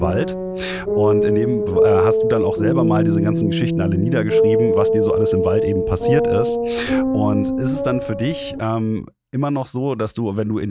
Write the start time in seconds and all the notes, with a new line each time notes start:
0.00 F#3
0.85 G#3
1.72 A3
2.56 E3
4.28 A3
6.00 A#3
6.87 C4
7.73 C#4